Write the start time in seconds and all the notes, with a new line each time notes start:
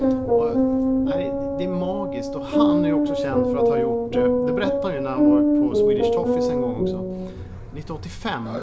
0.00 C4
0.28 A#3
0.53 C4
1.05 C#4
2.52 D4
3.05 C#4
3.32 B3
3.57 A#3
4.13 B3
4.63 C#4
5.16 D4
5.71 G#3
5.99 A#3
6.23 B3
6.78 F#3